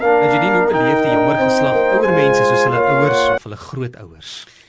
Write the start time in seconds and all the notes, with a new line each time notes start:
0.00 A#3 D4 A#4 F5
0.70 D#4 G5
1.07 D4
1.37 C4 C5
1.72 A#3
2.02 F4 G#5
2.09 G#3
2.72 A#3 C#5 F5
3.05 F#5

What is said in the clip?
Nou Janine, hoe beleef die jonger geslag ouer mense soos hulle ouers of hulle grootouers?